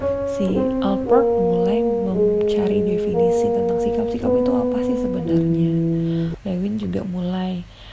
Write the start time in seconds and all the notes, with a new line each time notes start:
0.00 C#4
0.55 C4
1.06 A#3
2.13 G#3
3.13 A#3
4.23 B3
5.25 E3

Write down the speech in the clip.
si Alpert mulai mencari definisi tentang sikap-sikap itu apa sih sebenarnya. Lewin juga mulai